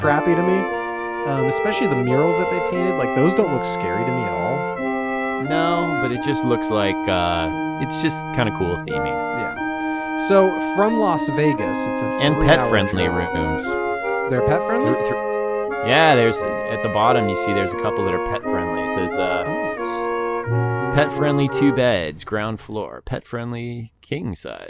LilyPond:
<<
  \new Staff \with { instrumentName = "trumpet" } { \time 4/4 \tempo 4 = 88 d''2 e''4 f''4 | e''4 f''2 e''4 | f''4 g''2.~ | g''4 f''4 g''2 |
ais''4 gis''2 fis''4 | f''4 dis''2 f''4 | dis''4 f''4 cis''4 dis''4 | f''8 dis''8 cis''4 ais'4 gis'8 ais'8 | }
  \new Staff \with { instrumentName = "saxophone" } { \time 4/4 a'4 ais'2 c''4~ | c''1 | ais'1~ | ais'1~ |
ais'4 c''2 ais'4 | gis'8 ais'8 c''2 cis''4 | c''2 ais'4 gis'4~ | gis'4 ais'4 fis'4 f'8 g'8 | }
  \new Staff \with { instrumentName = "saxophone" } { \time 4/4 f'2 g'4 a'4 | g'4 a'2 g'4 | f'4 dis'2.~ | dis'4 d'4 dis'2~ |
dis'2. cis'8 dis'8 | f'8 g'8 gis'2.~ | gis'4 f'2 dis'4 | cis'8 dis'8 f'4 cis'2 | }
  \new Staff \with { instrumentName = "tuba" } { \time 4/4 d'8 c'8 ais4 a8 g8 a8 ais8 | c'4 f2 c'4 | d'4 dis'2 dis4~ | dis4 ais4 dis'2 |
d'4 c'4 gis4 ais8 c'8 | cis'4 gis2 cis'4 | gis4 a4 ais4 c'4 | cis'4 ais4 ais,8 c8 cis4 | }
>>